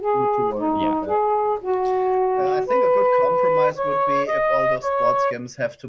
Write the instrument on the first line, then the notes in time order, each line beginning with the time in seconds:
saxophone
0.00 G#4
0.56 D#4
1.05 G#4
1.60 F#4
2.66 B4
3.74 C#5
4.26 D#5
4.80 C#5